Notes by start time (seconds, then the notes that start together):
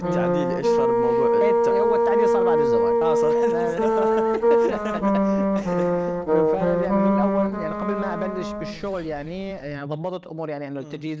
0.00 F3
0.61 A#3
3.76 A3
4.40 A#3
4.69 G#3
5.00 G3
5.63 F3
6.25 D#3
6.59 F3
6.88 G3
7.50 G#3